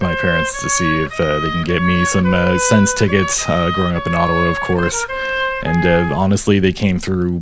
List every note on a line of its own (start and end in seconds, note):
0.00 0.52 C5
0.52 1.09 C#5
1.10 1.66 D#5
1.67 2.23 C#5
2.23 3.07 B4
3.07 3.35 C#5
3.37 3.94 D#5
3.94 4.77 C#5
4.77 4.91 C5
4.92 5.06 A#4
5.08 5.64 C5
5.64 6.21 G#4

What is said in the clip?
my parents to see if uh, they can get me some uh, Sens tickets. growing up in Ottawa, of course. And uh, honestly, they came through